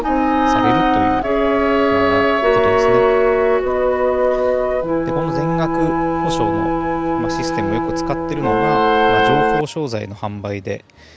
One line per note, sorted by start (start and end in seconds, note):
0.00 1.23 C4
0.00 1.20 D#4
0.00 1.23 D#5
0.00 0.62 G#5
0.62 1.22 F#5
1.22 2.41 C#4
1.22 2.41 G#4
1.22 3.62 C#5
1.22 3.62 E5
2.41 3.61 A#3
2.41 4.81 F#4
3.62 4.82 B3
3.62 8.42 B4
3.62 4.82 D#5
4.82 8.41 E3
4.82 9.61 E4
4.82 8.42 G#5
8.41 9.61 A3
8.41 9.61 C5
8.41 9.61 F#5